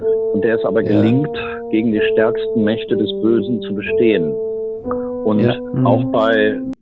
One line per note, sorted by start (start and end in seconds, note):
0.00 0.93 A3
0.93 1.90 A#3
1.94 2.88 A3
2.88 3.85 G3
3.86 4.83 A3
4.83 5.80 B3
5.80 6.73 C4